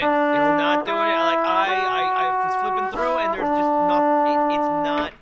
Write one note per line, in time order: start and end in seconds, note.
0.00 0.85 D4
0.85 1.67 E4
1.67 2.93 F#4
2.96 3.38 E4
3.40 5.07 D4